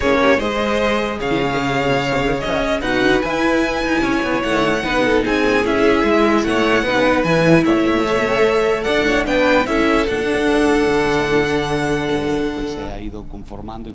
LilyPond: <<
  \new Staff \with { instrumentName = "violin" } { \time 4/4 \tempo 4 = 149 cis''4 dis''2 f''4~ | f''2 dis''4 fis''4 | gis''2. fis''4~ | fis''4 gis''4 e''2 |
fis''2 gis''4 e''4~ | e''2 fis''4 g''4 | e''4 fis''2.~ | fis''1 | }
  \new Staff \with { instrumentName = "violin" } { \time 4/4 gis'8 g'8 c''2 cis''4~ | cis''2. b'4~ | b'2 cis''2 | b'8 a'8 gis'2. |
cis''4 b'2 cis''4~ | cis''2 d''8 cis''8 b'4 | a'1~ | a'1 | }
  \new Staff \with { instrumentName = "viola" } { \time 4/4 cis'4 gis'2.~ | gis'2. fis'4 | e'1 | dis'2 e'2~ |
e'4 dis'4 e'2 | a'2. d'4 | e'4 d'2.~ | d'1 | }
  \new Staff \with { instrumentName = "cello" } { \time 4/4 ais4 gis2 cis4~ | cis2 cis'4 dis'4 | e'4. dis'8 cis'8 b8 a4 | b4 c'4 cis'4 gis4 |
a4 b4 e4 a4~ | a2 d'4 b4 | cis'4 d'2 d4~ | d1 | }
>>